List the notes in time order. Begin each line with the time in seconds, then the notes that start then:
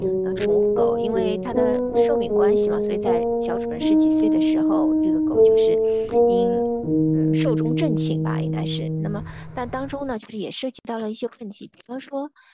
0.00 F#3
0.38 G#3
0.76 A#3
1.13 F#3
1.54 B3
1.93 A#3
2.28 G#3
3.04 A#3
3.80 D#4
5.33 A3
6.11 A#3
6.83 D#3